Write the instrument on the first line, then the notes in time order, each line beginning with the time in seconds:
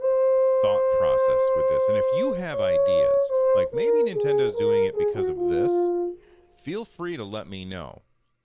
horn
0.00 C5
2.50 C#5
3.29 C5
3.72 A#4
4.12 G#4
4.54 A#4
4.93 G#4
5.15 F#4
5.36 F4